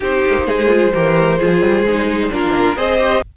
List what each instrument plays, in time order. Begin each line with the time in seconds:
0.00 cello C4, viola D#4, violin G4 C5
0.26 cello A#3
0.46 cello G#3, violin G#4
0.68 viola F4
0.93 cello E3, viola G4, violin A#4
1.38 cello F3, viola F4, violin G#4
1.61 cello G3
1.82 cello G#3, viola D#4
2.30 cello A#3, viola D4, violin F4 A#4
2.76 cello C4, viola G#4, violin C5 D#5
2.99 viola G4